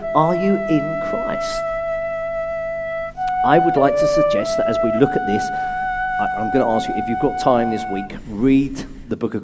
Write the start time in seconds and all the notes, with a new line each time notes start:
0.00 E5
3.14 F#5
3.76 D5
4.38 E5
4.99 F#5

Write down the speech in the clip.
Are you in Christ? I would like to suggest that as we look at this, I'm going to ask you if you've got time this week, read the book of